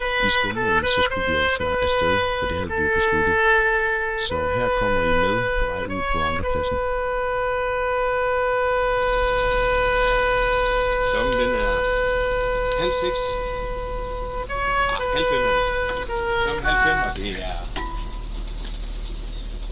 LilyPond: \new Staff \with { instrumentName = "oboe" } { \time 4/4 \tempo 4 = 112 b'4 a'8 b'8 c''4 b'4~ | b'4 a'2. | b'2. cis''4 | b'1~ |
b'1~ | b'1~ | b'2. cis''4 | b'2 ais'4 fis'4 | }